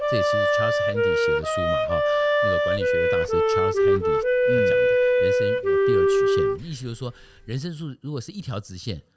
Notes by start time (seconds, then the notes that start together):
0.00 D5
0.94 A#4
1.42 D#5
1.88 D5
2.79 B4
3.28 A4
3.74 G4
4.00 A4
4.23 B4
5.63 G4